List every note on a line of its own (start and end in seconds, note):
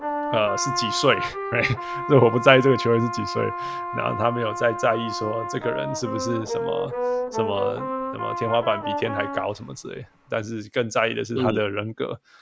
0.00 0.43 D4
0.46 1.31 F4
1.31 1.74 G4
1.76 5.61 F4
5.61 6.02 D#4
6.02 6.45 C4
6.46 6.89 A#3
6.89 7.31 B3
7.31 7.52 A3
7.52 7.74 B3
7.77 8.18 C4
8.18 8.60 F4
8.61 8.81 E4
8.81 9.03 D4
9.05 9.48 C#4